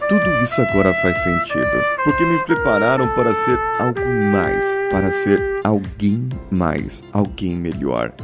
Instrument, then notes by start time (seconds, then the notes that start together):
trumpet
0.00 D5
0.50 E5
1.49 D5
1.97 C5
2.48 A#4
2.96 A4
3.95 G4